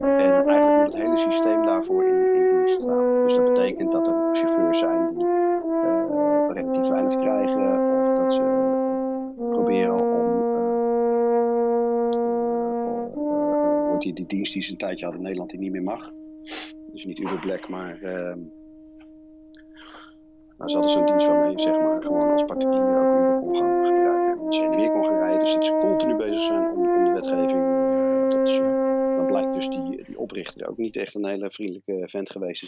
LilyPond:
\new Staff \with { instrumentName = "horn" } { \time 4/4 \tempo 4 = 64 cis'8 d'8 e'4 fis'4 b4 | e'4. f'8 e'8 d'8 c'4~ | c'2 ais2~ | ais2 d'4 dis'4~ |
dis'1~ | dis'2 d'4 dis'8 d'8 | c'4 f'4 dis'2 | e'8 f'8 c'2. | }